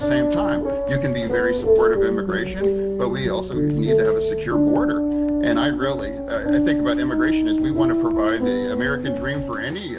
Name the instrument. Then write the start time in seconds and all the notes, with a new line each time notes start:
tuba
0.00 D4
0.63 C#4
1.29 B3
1.65 A3
1.94 G3
2.26 F#3
2.59 G3
3.23 F#3
3.53 D3
3.85 A3
4.51 D4
5.79 C#4
6.45 D4
7.08 D#4
7.75 E4
8.40 B3
9.03 C#4